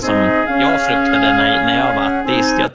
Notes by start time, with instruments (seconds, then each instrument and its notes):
0.00 bassoon C4, clarinet D#4, oboe G#4, flute D#5
0.45 clarinet C#4, bassoon C#4, flute F5
1.34 bassoon C#3
1.80 bassoon C#4
2.01 flute F#5
2.24 bassoon C4, clarinet D#4, flute G#5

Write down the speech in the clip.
som jag fruktade när, när jag var ateist. Jag